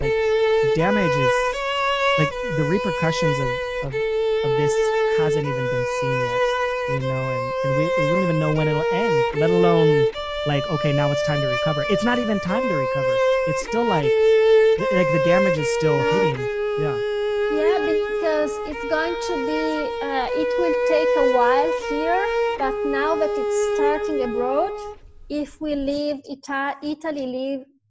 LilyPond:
\new Staff \with { instrumentName = "violin" } { \time 4/4 \tempo 4 = 77 a'4 b'4 cis''4 b'4~ | b'4 a'2 b'4~ | b'4 c''2 ais'4 | a'4 d''2. |
c''4. ais'8 a'4 c''4 | ais'4 gis'2. | ais'2 b'2 | ais'4 gis'2. | }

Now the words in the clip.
Like the damage is like the repercussions of of of this hasn't even been seen yet you know and and we, we don't even know when it'll end let alone like okay now it's time to recover. It's not even time to recover. It's still like like the damage is still no. hitting. Yeah. Yeah, because it's going to be, uh, it will take a while here, but now that it's starting abroad, if we leave, Ita- Italy live,